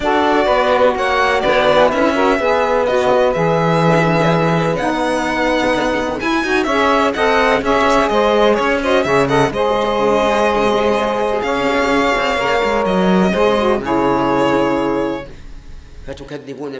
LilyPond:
<<
  \new Staff \with { instrumentName = "violin" } { \time 4/4 \tempo 4 = 126 d''2 fis''4 d''4 | e''2 dis''4 e''4~ | e''2 fis''2~ | fis''4 gis''4 e''4 fis''4 |
e''4 dis''4 cis''8 dis''8 e''8 fis''8 | dis''1 | f''2. dis''4~ | dis''4 cis''2. | }
  \new Staff \with { instrumentName = "saxophone" } { \time 4/4 a'4 b'4 cis''4 b'4~ | b'8 ais'8 b'2.~ | b'1~ | b'2 cis''4 dis''4 |
cis''4 c''4 cis''8 c''8 cis''8 dis''8 | c''1 | cis''1 | c''4 gis'2. | }
  \new Staff \with { instrumentName = "saxophone" } { \time 4/4 fis'1 | e'8 fis'8 gis'4 fis'4 gis'4~ | gis'2 dis'2~ | dis'4 e'8 fis'8 gis'4 a'4 |
gis'2~ gis'8 fis'8 gis'8 a'8 | gis'1~ | gis'2 ais'2 | gis'8 fis'8 e'2. | }
  \new Staff \with { instrumentName = "cello" } { \time 4/4 d'4 b4 ais4 b4 | cis'4 b2 e4~ | e2 b2~ | b4 e'8 dis'8 cis'4 c'4 |
cis'4 gis4 cis'4 cis4 | gis1 | cis'4. c'8 ais8 gis8 fis4 | gis4 cis2. | }
>>